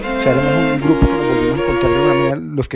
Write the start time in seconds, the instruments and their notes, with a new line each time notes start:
0.00 cello A3, viola C4, violin C5 F5
0.76 cello A#3, viola C#4, violin F4 A#4
1.19 viola D#4
1.54 viola F4, violin A#4 C#5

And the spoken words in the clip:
O sea, éramos un grupo que nos volvimos a encontrar de alguna manera, los que